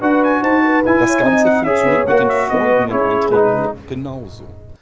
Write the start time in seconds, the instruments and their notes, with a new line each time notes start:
0.00 tuba D4, trombone F#4, horn B4, trumpet F#5
0.23 trumpet G#5
0.39 tuba D#4, horn C5, trumpet A5
0.63 horn B4
0.85 tuba E4, trombone E4, trumpet G#5
1.06 horn C#5
1.22 tuba C4, trombone D#4, horn D#5
1.45 trumpet F#5
1.63 tuba C#4, trombone G#4, horn C#5, trumpet E5
1.85 tuba B3
2.06 tuba A#3, trombone F#4, trumpet F#5
2.28 trumpet E5
2.48 tuba B3, horn B4, trumpet D#5
2.89 tuba C#4, trombone E4, horn G#4, trumpet C#5
3.29 tuba G#3, trombone D#4, trumpet B4